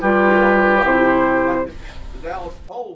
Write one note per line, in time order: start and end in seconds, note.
0.00 0.84 G3
0.00 0.83 F4
0.00 1.67 G4
0.00 0.84 B4
0.83 1.67 C3
0.83 1.66 E4
0.83 1.69 C5